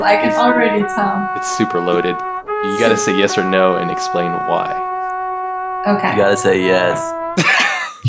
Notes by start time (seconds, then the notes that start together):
0.00 D#4
0.80 F#4
2.47 G#4
3.28 F#4
6.57 E4